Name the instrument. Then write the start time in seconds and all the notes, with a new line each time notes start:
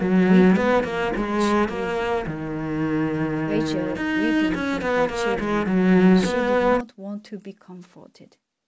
cello
0.00 F#3
0.56 B3
0.83 A#3
1.16 G#3
1.68 A#3
2.26 D#3
3.95 D#4
4.54 C#4
4.81 B3
5.09 A#3
5.39 G#3
5.66 F#3
6.24 B3